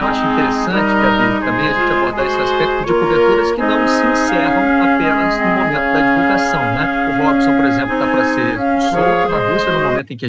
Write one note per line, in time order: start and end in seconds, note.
0.00 0.70 G#3
0.00 0.69 C4
0.00 0.70 D#4
0.00 0.72 G#4
0.69 1.42 G3
0.69 1.76 D#4
0.69 1.40 A#4
0.69 1.41 D#5
1.40 2.86 G#3
1.40 2.11 G#4
1.40 2.12 C5
1.76 2.12 F4
2.12 2.84 F#4
2.12 2.83 G#4
2.12 2.86 C5
2.83 3.58 A#3
2.83 3.55 F4
2.83 3.57 A#4
2.83 3.54 C#5
3.57 4.29 C4
3.57 4.64 D#4
3.57 8.93 G#4
3.57 4.27 D#5
4.27 5.00 C#4
4.27 4.98 F5
4.64 5.35 C#4
5.00 5.70 G#3
5.00 5.71 D#5
5.35 5.69 C4
5.69 7.13 C#3
5.69 7.84 C#4
5.69 7.86 F5
7.14 7.86 C#4
7.86 8.53 C4
7.86 8.57 D#4
7.86 8.57 G#5
8.53 8.89 C#4
8.53 8.93 C#4
8.53 9.29 F5
8.90 9.26 F3
8.90 9.64 G#4
8.90 9.27 C#5
9.27 9.99 G#3
9.27 9.99 C5
9.27 9.99 D#5
9.65 9.99 F#4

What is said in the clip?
Eu acho interessante, Gabi, também a gente abordar esse aspecto de coberturas que não se encerram apenas no momento da divulgação, né? O Robson, por exemplo, está para ser solto na Rússia no momento em que a